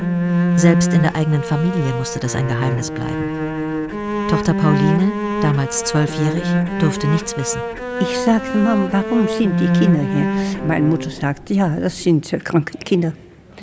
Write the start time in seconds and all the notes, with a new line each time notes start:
0.00 F3
1.10 A#3
2.22 A#2
2.78 D#3
3.90 G#3
4.44 G3
5.01 G#3
5.54 A#3
6.08 D#3
6.38 F3
6.67 G3
6.94 G#3
7.21 A#3
7.78 B3
8.35 C4
8.90 A3
9.43 F3
9.98 G3
10.57 C3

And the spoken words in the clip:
Selbst in der eigenen Familie musste das ein Geheimnis bleiben. Tochter Pauline, damals zwölfjährig, durfte nichts wissen. Ich sagte, Mom, warum sind die Kinder hier? Meine Mutter sagte, ja, das sind kranke Kinder.